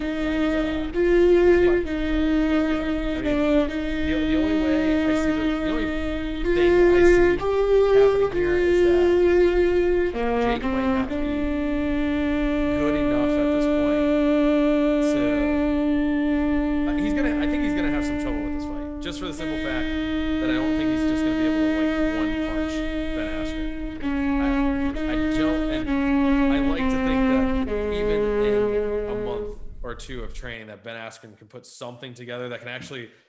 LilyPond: \new Staff \with { instrumentName = "viola" } { \time 4/4 \tempo 4 = 65 dis'4 f'4 dis'4. d'8 | dis'2. f'4 | g'4 f'2 ais8 c'8 | d'1~ |
d'1~ | d'4 dis'2.~ | dis'2 cis'4 dis'4 | cis'4 c'4 gis2 | }